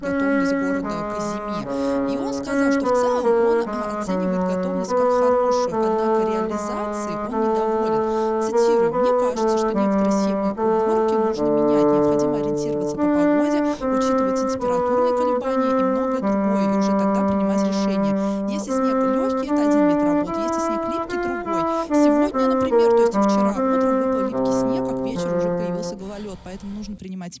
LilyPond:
\new Staff \with { instrumentName = "bassoon" } { \time 4/4 \tempo 4 = 74 cis'4 gis4 cis4 cis'8 b8 | ais8 gis8 fis4 b4 a4 | gis4 a4. ais8 b8 a8 | g4 a4 d2 |
d'4 c'4 b4 c'4 | g2. c'4 | d'4 e'4 f'8 e'8 d'8 c'8 | ais8 g8 c'4 c4 f4 | }